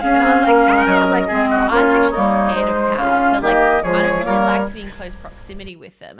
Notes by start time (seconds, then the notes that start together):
0.00 C#4 G#4 F5
0.21 C4
0.46 A#3 A#4
0.67 G#3
0.86 F#3 D#5
1.27 G#3 C4 G#4
1.50 F#4
1.69 A#3 C#4 F4 C#5
2.10 A#3 D#4
2.17 G3
2.55 G#3 C5
2.98 C#3 C#4 F4 F5
3.41 D#3 A#3 G4 D#5
3.82 F3 G#3 G#4 C#5
4.21 G3 A#3 A#4